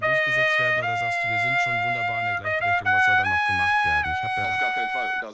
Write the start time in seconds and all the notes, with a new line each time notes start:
0.01 D#5
0.82 F5
2.44 D#5
2.60 F5
2.84 F#5
3.23 G#5
4.03 F#5